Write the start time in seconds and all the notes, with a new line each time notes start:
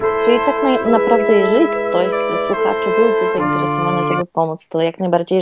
0.00 A3 E4 A4 C5
0.82 G#3 B4 E5
1.27 A4
1.72 B4
2.12 D5
2.53 A3 A4 C5
3.35 D3 F4 D5